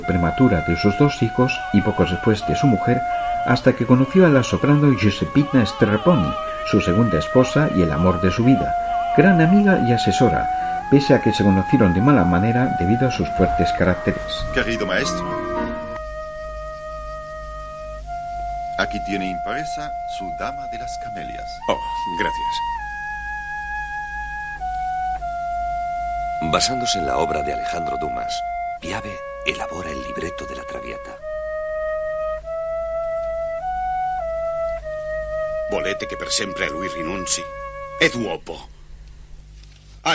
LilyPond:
\new Staff \with { instrumentName = "flute" } { \time 4/4 \tempo 4 = 50 f''4 fis''4 f''4 cis''4~ | cis''4 dis''2 f''4 | fis''4 gis''4 fis''4 f''8 dis''8~ | dis''2. f''4~ |
f''2 ais''4 gis''4~ | gis''8 fis''8 f''2. | cis''2 dis''4 e''4 | fis''8 e''8 dis''4 cis''2 | }